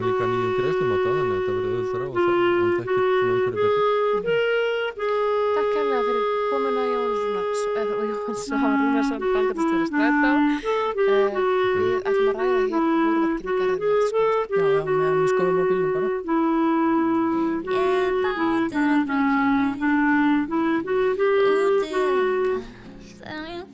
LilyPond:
\new Staff \with { instrumentName = "clarinet" } { \time 4/4 \tempo 4 = 85 fis'2. f'4 | fis'4 gis'4 ais'4 gis'4~ | gis'1 | cis'4 fis'8 e'8 d'4 a'8 g'8 |
fis'4 g'8 fis'8 e'4 fis'8 gis'8 | a'8 g'8 fis'2 e'4~ | e'4 fis'4 e'8 d'8 cis'4 | d'4 e'8 fis'8 g'4 fis'4 | }